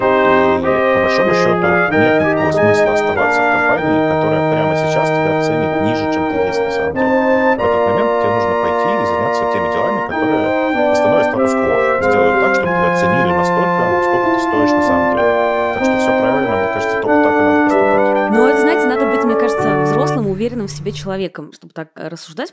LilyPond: <<
  \new Staff \with { instrumentName = "trumpet" } { \time 4/4 \tempo 4 = 95 c''4 dis''4. f''8 g''8 gis''16 ais''16 | gis''8 g''8 f''4 g''2~ | g''2. a''4 | ais''1 |
g''2 e''4 f''4 | gis''4 a''2. | g''2. fis''4 | e''8 fis''16 g''16 fis''4 e''8 d''4. | }
  \new Staff \with { instrumentName = "horn" } { \time 4/4 g'4 c''4. d''8 dis''4~ | dis''4 ais'2.~ | ais'2. c''4 | d''1 |
ais'8 c''8 d''4 c''2~ | c''2. d''4~ | d''4 c''4 ais'8 a'4. | b'4 a'2. | }
  \new Staff \with { instrumentName = "trombone" } { \time 4/4 dis'4 g'4 gis'4 ais'8 g'8 | dis'4 d'4 dis'2~ | dis'2 ais4 dis'4 | f'1 |
dis'4 d'4 g'4 c'4 | f'1~ | f'4 dis'4 e'4 d'4~ | d'2 cis'4 fis'4 | }
  \new Staff \with { instrumentName = "tuba" } { \time 4/4 c'2 f4 dis4 | gis4 ais4 dis2~ | dis4 dis'4 cis'4 c'4 | ais1 |
dis'4 b4 c'8 ais8 gis8 g8 | f2 f'8 e'8 d'8 c'8 | ais4 c'4 cis'4 d'4 | g4 a2 d4 | }
>>